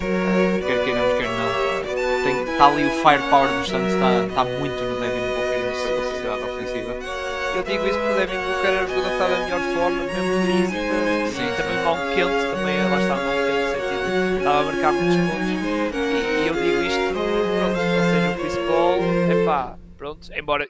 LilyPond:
<<
  \new Staff \with { instrumentName = "violin" } { \time 4/4 \tempo 4 = 98 cis''4 d''4 e''4 d''16 a''8. | gis''4 fis''4 e''4 dis''4~ | dis''2.~ dis''8 fis''8~ | fis''8 e''4 fis''4 gis''4.~ |
gis''8 ais''4 gis''4 fis''4 f''8~ | f''8 fis''4 f''4 fis''4 gis''8~ | gis''2 fis''4 f''4 | dis''4 f''4 cis''4 c''4 | }
  \new Staff \with { instrumentName = "violin" } { \time 4/4 ais'4 b'4 cis''4 b'4~ | b'4 cis''4 ais'4 b'4~ | b'2.~ b'8 cis''8~ | cis''8 b'4 cis''4 dis''4 cis''8~ |
cis''4. c''4 cis''4.~ | cis''1~ | cis''4. c''8 ais'4 gis'8 ais'8 | c''2~ c''8 ais'4 a'8 | }
  \new Staff \with { instrumentName = "viola" } { \time 4/4 fis'2 g'4 fis'4 | e'4 cis'4 fis'2~ | fis'1~ | fis'8 gis'4 fis'2 f'8~ |
f'8 fis'8 f'8 dis'4 ais'4 gis'8~ | gis'8 ais'4 gis'4 fis'4. | f'4 dis'4 cis'8 dis'8 f'8 fis'8 | gis'4 a'4 f'2 | }
  \new Staff \with { instrumentName = "cello" } { \time 4/4 fis4 b4 ais4 b4 | e'4 ais4 fis4 b4~ | b2.~ b8 ais8~ | ais8 gis4 ais4 b4 cis'8~ |
cis'8 fis4 gis4 ais8 c'8 cis'8~ | cis'8 fis4 cis'4 ais8 fis8 cis'8~ | cis'8 f8 fis8 gis8 ais8 c'8 cis'4 | gis8 fis8 f4 ais4 f4 | }
>>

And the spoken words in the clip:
uh, quer queiramos, quer não, uh, tem, está ali o firepower dos Santos, está, está muito no Devin Booker e na sua sim, capacidade sim. ofensiva. Eu digo isso porque o Devin Booker era o jogador que estava em melhor forma, mesmo física, sim, e também mão quente, também lá está, mão quente no sentido, estava a marcar muitos pontos. E, e, eu digo isto, pronto, ou seja, o Chris Paul, é pá, pronto, embora